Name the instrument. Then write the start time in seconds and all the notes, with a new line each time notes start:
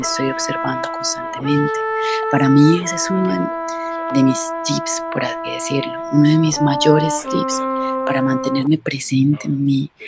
trombone
0.01 E4
1.43 A4
2.81 E4
6.55 D4
7.23 C4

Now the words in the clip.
estoy observando constantemente. Para mí ese es uno de, de mis tips, por así decirlo, uno de mis mayores tips para mantenerme presente en mí